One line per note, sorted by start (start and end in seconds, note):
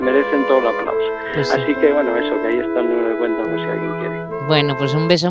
0.00 0.86 G#3
0.00 0.86 F4
0.00 0.86 B4
0.00 0.85 D5
0.85 1.29 A3
0.85 5.15 E4
0.85 1.28 A4
0.85 2.56 C5
1.28 1.73 B3
1.28 1.71 G#4
1.72 2.14 C4
1.72 2.56 A4
2.14 2.57 D4
2.56 3.44 E4
2.56 4.28 G#4
2.56 4.29 B4
3.44 4.27 E3
4.27 5.13 A3
4.27 5.15 A4
4.27 5.15 C5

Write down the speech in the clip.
merecen todo el aplauso. Pues Así que bueno, eso, que ahí está el número de cuenta por si alguien quiere. Bueno, pues un beso